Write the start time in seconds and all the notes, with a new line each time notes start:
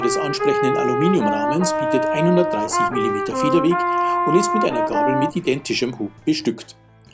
0.00 G4
0.39 G#4
1.19 D4
1.60 D#4
2.71 F4
2.92 G4
3.31 C4
3.70 F4
4.71 D#4
4.93 D4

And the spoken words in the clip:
des ansprechenden Aluminiumrahmens bietet 130 mm Federweg und ist mit einer Gabel mit identischem Hub bestückt.